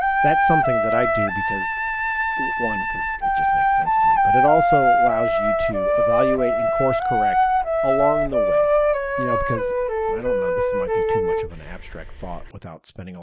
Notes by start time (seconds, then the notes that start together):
0.00 G5
0.63 E5
1.27 A5
3.20 G5
3.85 A5
4.16 G5
4.47 F5
5.08 E5
5.72 D5
6.37 E5
6.99 F#5
7.64 E5
8.31 D5
8.93 C#5
9.56 B4
9.88 A4
10.23 B4
10.86 A4